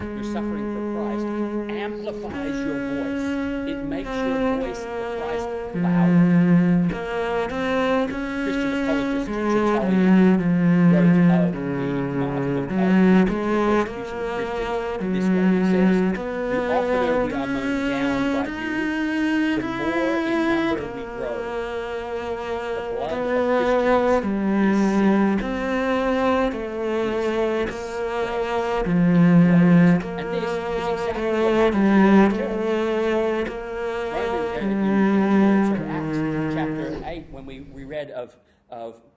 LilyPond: \new Staff \with { instrumentName = "cello" } { \time 4/4 \tempo 4 = 52 gis2 cis'4. c'8 | ais4 f4 ais8 c'8 cis'4 | gis8 fis8 f4 cis4 fis8 gis8 | ais4 fis4 b4 cis'4 |
dis'4 e'4 ais2 | b4 g4 c'4 a4 | ais4 f4 ais4 a8 g8 | a4 ais4 g4 dis4 | }